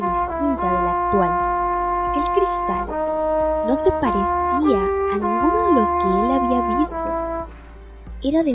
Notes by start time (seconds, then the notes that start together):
0.00 F4
0.28 E4
0.57 F4
2.90 D#4
4.04 F4
4.64 G4
5.21 F4
6.90 E4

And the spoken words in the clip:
distinta de la actual. Aquel cristal no se parecía a ninguno de los que él había visto. Era de